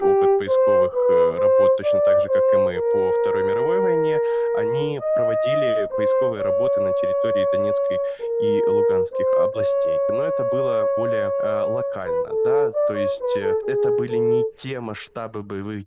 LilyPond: \new Staff \with { instrumentName = "horn" } { \time 4/4 \tempo 4 = 132 g'4 c''4 b'4 c''4 | d''4 c''4 ais'2~ | ais'2. dis''4~ | dis''4 c''4 cis''2~ |
cis''2 ais'2 | c''4 cis''2.~ | cis''2~ cis''8 b'8 a'4 | d''8 cis''8 b'8 a'8 gis'4 a'4 | }